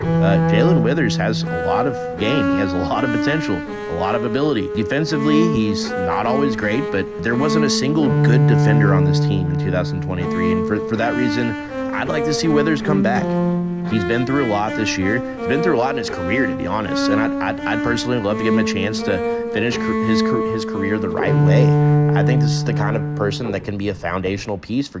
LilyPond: \new Staff \with { instrumentName = "double bass" } { \time 4/4 \tempo 4 = 82 e2 b4 cis'4 | d'4 gis2 a4 | b8 a8 gis4 a4 d4~ | d2 a4 d'4 |
c'8 ais8 a8 g8 f4 f'8 e'8 | d'8 c'8 ais4 c'4 cis'4 | d'4 a4 ais4 a4~ | a4 d2. | }